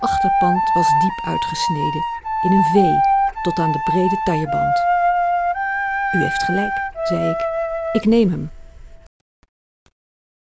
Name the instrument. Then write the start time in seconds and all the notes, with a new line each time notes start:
flute
0.00 G5
0.54 A5
1.09 A#5
2.23 A5
2.75 G5
3.35 A5
4.45 F5
5.53 G5
6.94 E5